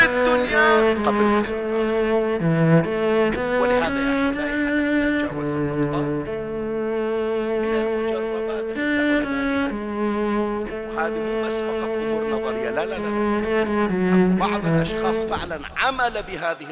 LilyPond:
\new Staff \with { instrumentName = "cello" } { \time 4/4 \tempo 4 = 125 b4 a4 gis4 a4~ | a4 e4 a4 b4 | cis'4 d'2 d4~ | d4 a2.~ |
a2~ a16 d'4 cis'8.~ | cis'16 gis2 a4.~ a16~ | a2. gis4 | a8 gis8 fis4 gis8 e8 a4 | }